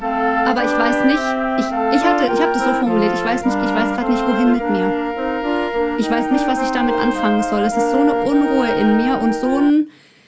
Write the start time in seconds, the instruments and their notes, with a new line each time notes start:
0.00 bassoon A3, clarinet C4, oboe A4, flute F5
0.55 bassoon B3, clarinet D4, oboe G4, flute D5
1.12 bassoon C4, clarinet C4, flute E5
1.70 bassoon A3, oboe A4, flute F5
1.98 bassoon D4, clarinet F4
2.26 bassoon A#3, oboe A#4, flute G5
2.57 bassoon C4, clarinet E4
2.84 bassoon F3, clarinet F4, oboe A4, flute F5
3.42 bassoon G3, clarinet D4, oboe A#4
3.98 bassoon A3, clarinet C4, oboe C5
4.43 clarinet F4
4.56 bassoon A#3, clarinet D4, oboe A#4
5.14 bassoon C4, clarinet D#4
5.41 bassoon D4, clarinet F4
5.73 bassoon A#3, clarinet D4
5.99 bassoon D#4, clarinet D#4, flute G5
6.29 bassoon D4
6.55 bassoon C4, oboe C5
6.85 bassoon A#3
7.12 bassoon G#3, flute F5
7.71 bassoon A#3, clarinet D4, oboe A#4
8.27 bassoon D#3, clarinet D#4, flute G5
9.41 clarinet F4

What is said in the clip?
aber ich weiß nicht, ich, ich hatte, ich habe das so formuliert, ich weiß nicht, ich weiß gerade nicht, wohin mit mir. Ich weiß nicht, was ich damit anfangen soll. Es ist so eine Unruhe in mir und so ein